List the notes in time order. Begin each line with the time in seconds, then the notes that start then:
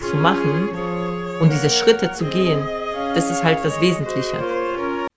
0.00 C#4 F4 G#4 C#5
0.71 F3 G#4 C#5
1.46 A#3 A#4 F#5
2.17 C4 G#4 D#5
2.92 C#4 F5
3.28 C#5
3.65 G#3 D#5
4.03 F#4 C5
4.37 A#3 F4 C#5
4.76 C#4 A#4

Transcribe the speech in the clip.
zu machen und diese Schritte zu gehen, das ist halt das Wesentliche.